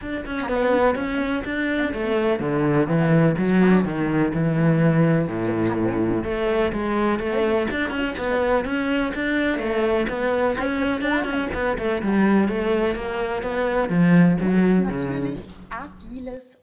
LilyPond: \new Staff \with { instrumentName = "cello" } { \time 4/4 \tempo 4 = 125 d'8 cis'8 b4 cis'4 d'4 | a4 d4 e4 fis4 | dis4 e2 a,4~ | a,4 a4 gis4 a4 |
d'8 cis'8 b4 cis'4 d'4 | a4 b4 cis'4 d'8 cis'8 | b8 a8 g4 a4 ais4 | b4 f4 fis4 cis4 | }